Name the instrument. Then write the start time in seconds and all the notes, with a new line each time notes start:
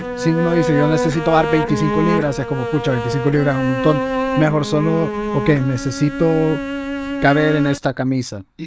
cello
0.00 B3
1.14 A#3
1.67 G#3
2.22 A#3
3.35 C4
4.45 G#3
5.57 C#4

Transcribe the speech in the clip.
Si uno dice, yo necesito bajar 25 libras, es como, pucha, 25 libras es un montón. Mejor solo, ok, necesito caber en esta camisa.